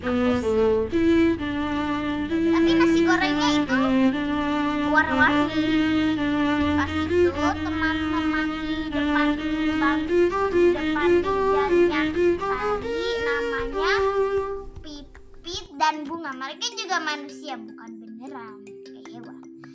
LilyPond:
\new Staff \with { instrumentName = "viola" } { \time 4/4 \tempo 4 = 131 b4 a4 e'4 d'4~ | d'4 e'2 d'4 | c'4 d'2 c'8 d'8 | dis'4. d'4. dis'8 f'8 |
d'8 dis'2. d'8~ | d'8 dis'4. f'8 g'8 f'8 dis'8 | f'8 g'4 f'8 dis'8 f'8 g'8 gis'8 | ais'2 g'2 | }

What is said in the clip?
Atau tidak ada tapi nasi gorengnya itu warna-warni. Pas itu teman-teman di depan bang di depan mejanya Tari namanya Pipit dan Bunga mereka juga manusia bukan beneran kayak hewan